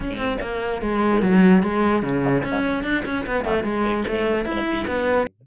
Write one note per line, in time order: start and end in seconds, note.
0.00 0.17 C#4
0.17 0.37 C4
0.41 0.81 A#3
0.81 1.22 G#3
1.22 1.62 F#3
1.62 2.02 G#3
2.02 2.43 C#3
2.43 2.83 C#4
2.83 3.03 D4
3.05 3.25 C#4
3.26 3.44 B3
3.44 3.63 A3
3.63 4.04 G#3
4.07 4.45 A3
4.45 4.85 E4
4.87 5.27 B3